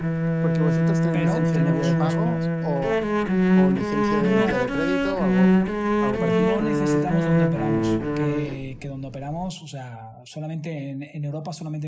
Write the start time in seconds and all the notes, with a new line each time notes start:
0.00 E3
2.82 A3
3.02 G#3
3.28 F#3
3.79 G#3
4.25 A3
4.51 B3
4.68 C#4
5.19 F#3
5.67 G#3
6.14 A3
6.59 D3
7.09 E3
7.55 A2
8.00 D3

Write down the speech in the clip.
Porque vosotros tenéis licencia de pago o, o, licencia de, de crédito o algo, algo parecido. No necesitamos donde operamos, que, que donde operamos, o sea, solamente en, en, Europa, solamente